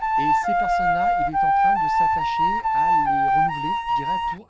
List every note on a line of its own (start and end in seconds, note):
0.00 0.43 A5
0.43 1.30 F5
1.32 1.75 G5
1.75 2.17 A5
2.17 2.61 A#5
2.63 3.05 A5
3.05 3.48 G5
3.48 4.35 A#5